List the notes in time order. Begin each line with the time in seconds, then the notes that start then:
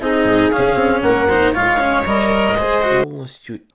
0.00 C4 D#4 G#4 D#5
0.50 C#4 F5
0.74 C4
1.01 A#3 A#4 F#5
1.29 D#4 C5
1.53 G#3 F4 C#5 F5
1.79 C#4
2.04 G3 A#4 D#5
2.54 G#3 G#4 C5
2.82 F#4